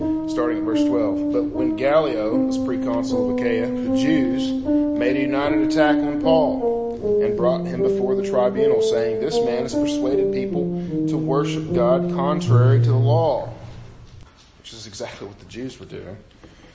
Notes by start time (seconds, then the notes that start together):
0.00 D#4
0.71 D4
1.54 D#4
2.31 C4
3.10 B3
3.86 C4
4.65 D4
5.45 D#4
5.82 D4
6.22 C4
6.60 A#3
7.02 G#3
7.37 F3
7.77 G3
8.55 A3
9.31 A#3
9.72 D4
10.12 G3
10.50 F3
10.87 D#3
11.69 F3
12.45 A#2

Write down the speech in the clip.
starting at verse 12. But when Gallio was proconsul of Achaia, the Jews made a united attack on Paul and brought him before the tribunal saying, this man has persuaded people to worship God contrary to the law, which is exactly what the Jews were doing.